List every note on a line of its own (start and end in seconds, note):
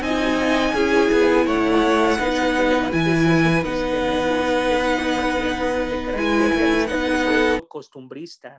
0.00 0.72 C4
0.00 0.74 D#4
0.00 0.73 D#5
0.00 1.46 G#5
0.73 1.09 C#4
0.73 2.18 E4
0.73 1.45 G#4
1.11 1.46 B3
1.45 2.19 A3
1.45 2.18 C#5
1.45 2.91 F#5
2.18 2.91 B3
2.18 2.90 D#4
2.18 7.24 B4
2.91 3.63 E3
2.91 3.64 E4
2.91 3.63 G#5
3.63 6.14 B3
3.63 6.17 D#4
3.63 6.16 F#5
6.14 6.50 G#3
6.14 6.87 E4
6.14 6.86 G#5
6.55 6.90 A3
6.86 7.59 B3
6.86 7.59 D#4
6.86 7.59 F#5
7.24 7.59 A4